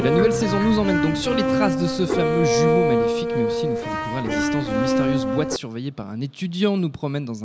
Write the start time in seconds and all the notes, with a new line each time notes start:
0.00 A#3
0.41 D#4
0.83 D4
1.24 C4
2.13 A#3
3.82 D#4
4.28 D4
4.66 C4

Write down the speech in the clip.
La nouvelle saison nous emmène donc sur les traces de ce fameux jumeau maléfique, mais aussi nous fait découvrir l'existence d'une mystérieuse boîte surveillée par un étudiant, nous promène dans